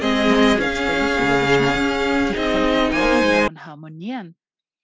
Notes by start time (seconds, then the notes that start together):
0.00 G#3 C4 G#4 D#5
0.56 C#4 F5
1.20 C#3
1.74 C#4
2.33 C4 D#4 D#5
2.91 A#3 C5 G#5
3.22 G#3